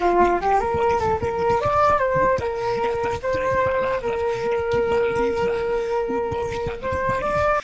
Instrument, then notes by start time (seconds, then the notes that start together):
flute
0.00 F4
0.41 G4
0.59 A#4
0.99 A4
1.21 A#4
1.60 D5
1.99 C5
2.39 A#4
3.22 C5
4.01 A#4
6.81 C5
7.21 D5